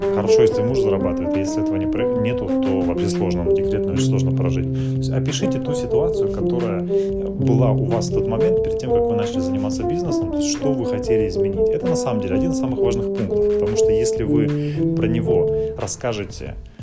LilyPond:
\new Staff \with { instrumentName = "tuba" } { \time 4/4 \tempo 4 = 122 g8 a8 b8 g8 c'8 d'8 dis'4 | b4 c'4 f4 g4 | c2. c'8 b8 | a8 g8 f4 g4 c4 |
f8 g8 a4 ais4 c'4 | f'8 e'8 d'8 c'8 b8 a8 g8 a8 | b4 c'4 g4 gis4 | a4 d4 e4 a4 | }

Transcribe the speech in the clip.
Хорошо, если муж зарабатывает, а если этого не, нету, то вообще сложно, на декретно очень сложно прожить. Есть опишите ту ситуацию, которая была у вас в тот момент, перед тем, как вы начали заниматься бизнесом, то есть что вы хотели изменить. Это на самом деле один из самых важных пунктов, потому что если вы про него расскажете